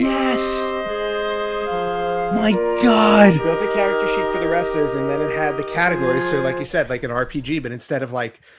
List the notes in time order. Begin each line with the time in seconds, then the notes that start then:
0.00 C4 G4 C5 D#5
0.84 G#3 G#4
1.65 F3 F5
2.47 A#3 F4 A#4 D5
3.34 D#3 G4 D#5
5.82 F3 F4 G#4 C5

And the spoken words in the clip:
Yes. My God. built a character sheet for the wrestlers and then it had the categories so like you said like an rpg but instead of like